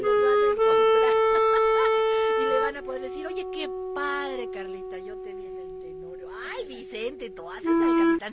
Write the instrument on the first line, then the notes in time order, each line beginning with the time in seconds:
clarinet
0.00 G#4
0.56 A4
2.71 F#4
7.63 E4